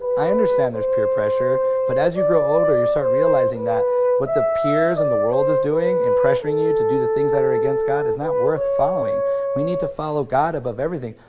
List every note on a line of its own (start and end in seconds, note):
0.00 0.71 B4
0.72 2.14 C5
2.14 3.00 D5
3.00 3.53 C5
3.55 4.25 B4
4.25 4.96 E5
4.96 5.32 D5
5.32 5.68 C5
5.70 6.42 B4
6.42 8.20 A4
8.21 8.54 B4
8.54 9.97 C#5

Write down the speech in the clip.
I understand there's peer pressure, but as you grow older, you start realizing that what the peers and the world is doing and pressuring you to do the things that are against God is not worth following. We need to follow God above everything.